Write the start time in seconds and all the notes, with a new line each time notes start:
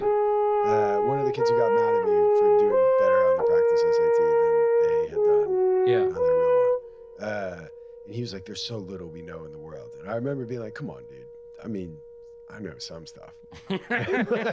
0.00 G#4
1.37 A#4
2.04 G#4
2.70 C5
3.39 A#4
5.12 G#4
5.45 F#4
6.15 B4
6.81 A#4